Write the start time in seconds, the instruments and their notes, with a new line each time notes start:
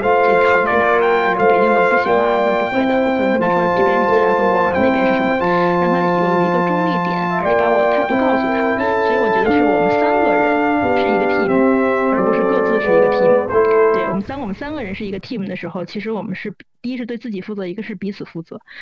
0.00 tuba A3, trombone F4, horn C5, trumpet F5
0.66 tuba A#3, trumpet D5
0.73 horn A#4
1.01 trumpet G5
1.37 tuba A3, horn C5, trumpet F5
2.04 tuba A#3, horn D5, trumpet G5
2.71 tuba C4, trombone E4, horn C5
3.38 tuba F3, trombone F4, trumpet A5
3.76 tuba G3
4.07 tuba A3
4.38 tuba A#3
4.73 tuba C4, trombone E4, trumpet G5
5.39 tuba F3, trombone F4, trumpet A5
7.29 horn E5
7.42 tuba A#3, horn D5, trumpet G5
8.08 tuba C4, trombone E4, horn C5
8.45 horn A#4
8.77 tuba C#4, horn A4, trumpet A5
9.45 tuba D4, trombone D4, trumpet F5
10.80 tuba B3, horn G4
11.47 trombone C4, tuba C4, trumpet E5
12.16 tuba F#3, horn A4, trumpet D5
12.80 tuba G#3, trombone B3, horn B4
13.48 tuba A3, trombone E4, horn A4, trumpet C5